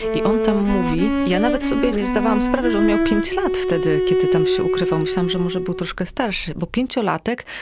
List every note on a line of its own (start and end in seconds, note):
0.00 0.65 A3
0.66 0.98 B3
0.98 1.30 C#4
1.32 1.60 D4
1.60 1.92 C#4
2.00 2.62 B3
2.62 3.26 E4
3.26 5.87 F#4